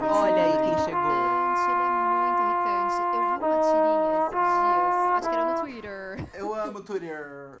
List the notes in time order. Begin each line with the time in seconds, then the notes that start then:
0.00 D#4
0.92 F4
3.40 D#4
4.32 F4
5.22 E4